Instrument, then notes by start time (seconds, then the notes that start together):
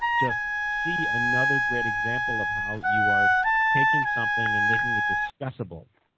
clarinet
0.00 A#5
0.28 G#5
2.82 F#5
3.43 A5
4.04 G#5